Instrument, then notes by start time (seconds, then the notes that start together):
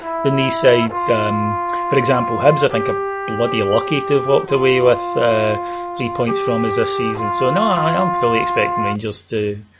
trombone
0.00 E4
0.90 F4
2.69 G4
4.48 F4
6.26 G4
7.17 F4